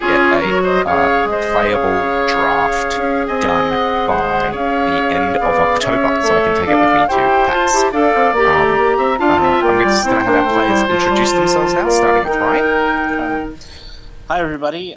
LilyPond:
<<
  \new Staff \with { instrumentName = "flute" } { \time 4/4 \tempo 4 = 142 cis''4. dis''8 f''4 dis''4 | f''2.~ f''8. gis''16~ | gis''8. fis''2 f''4~ f''16~ | f''4.~ f''16 e''2 f''16~ |
f''8. g''4 a''4 f''4 ais''16~ | ais''4.~ ais''16 a''4 g''4~ g''16~ | g''4.~ g''16 a''2~ a''16 | f''4 g''2. | }
  \new Staff \with { instrumentName = "oboe" } { \time 4/4 gis'4 ais'8 c''8 cis''4 c''4 | cis''2.~ cis''8. dis''16~ | dis''4.~ dis''16 c''4 cis''4~ cis''16~ | cis''8. d''4 cis''2 d''16~ |
d''8. c''2 d''4~ d''16~ | d''4~ d''16 e''8 f''8 e''8 d''4 c''16~ | c''1 | d''4 ais'2. | }
  \new Staff \with { instrumentName = "clarinet" } { \time 4/4 f'4 fis'4 gis'2~ | gis'1~ | gis'1~ | gis'2~ gis'8. a'4~ a'16~ |
a'8. g'4 f'8 g'8 a'4 g'16~ | g'4.~ g'16 f'2 e'16~ | e'16 d'8 e'4 f'2~ f'16~ | f'4 dis'2. | }
  \new Staff \with { instrumentName = "bassoon" } { \time 4/4 cis'4 fis4 cis4 gis4 | cis2. cis'8. c'16~ | c'4.~ c'16 gis4 cis'4~ cis'16~ | cis'8. b4 cis'4 a4 d'16~ |
d'8. e'4 f'8 e'8 d'8 c'8 ais16~ | ais16 a8 ais8 c'8 d'8 c'8 ais8 g8 c'16~ | c'16 ais8 a8 g8 f8 g8 f4~ f16 | ais4 dis2. | }
>>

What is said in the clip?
get a uh, playable draft done by the end of October, so I can take it with me to PAX. Um, uh, I'm just going to have our players introduce themselves now, starting with Ryan. Um, hi, everybody.